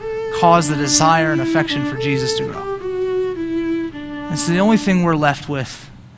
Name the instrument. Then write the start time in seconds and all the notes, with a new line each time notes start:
viola
0.00 A4
0.58 D4
1.13 E4
1.68 D4
1.94 A4
2.53 G4
2.80 F#4
3.35 E4
3.92 D4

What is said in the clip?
cause the desire and affection for Jesus to grow. And so the only thing we're left with